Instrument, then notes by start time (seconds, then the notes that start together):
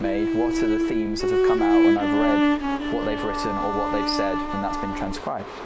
viola
0.01 E4
1.19 F#4
1.58 E4
1.99 D4
2.60 C#4
2.80 D4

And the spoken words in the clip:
made. What are the themes that have come out when I've read what they've written or what they've said when that's been transcribed?